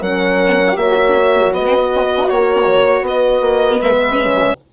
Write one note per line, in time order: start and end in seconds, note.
0.00 0.76 F#3
0.00 0.76 C#4
0.00 0.76 A#4
0.00 0.76 F#5
0.76 1.51 A#3
0.76 3.79 F#4
0.76 1.54 C#5
0.76 1.52 E5
1.51 2.27 B3
1.51 2.30 B4
1.51 2.29 D#5
2.29 3.01 A#3
2.29 2.66 A#4
2.29 3.05 C#5
2.66 3.04 C#5
3.01 3.39 B3
3.01 4.54 B4
3.01 3.81 D#5
3.41 3.78 A#3
3.81 4.54 G#3
3.81 4.18 B3
3.81 4.54 E5
4.18 4.54 C#4